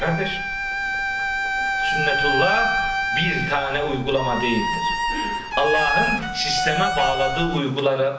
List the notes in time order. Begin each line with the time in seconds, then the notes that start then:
0.00 G5
4.16 A#5
5.51 G#5
6.21 F#5